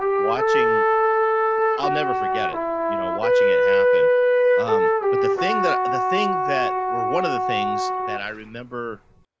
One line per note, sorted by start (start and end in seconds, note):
0.00 0.36 G4
0.36 1.79 A4
1.82 2.53 F#4
2.53 3.22 E4
3.22 4.65 B4
4.67 5.02 A4
5.02 5.37 G4
5.37 8.23 F#4